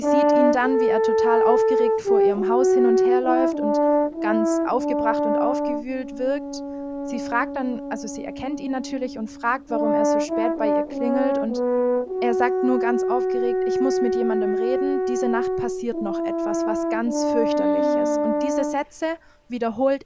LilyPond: \new Staff \with { instrumentName = "horn" } { \time 4/4 \tempo 4 = 102 d'4 a'2~ a'8 g'8 | fis'4. e'8 d'4 e'4 | d'2 cis'2~ | cis'1~ |
cis'8 d'4 e'8 d'8 cis'4 b8~ | b8 fis'2.~ fis'8~ | fis'2. e'4~ | e'4 d'2. | }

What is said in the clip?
sieht ihn dann, wie er total aufgeregt vor ihrem Haus hin und her läuft und ganz aufgebracht und aufgewühlt wirkt. Sie fragt dann, also sie erkennt ihn natürlich und fragt, warum er so spät bei ihr klingelt und er sagt nur ganz aufgeregt, ich muss mit jemandem reden, diese Nacht passiert noch etwas, was ganz fürchterliches. Mm. Und diese Sätze wiederholt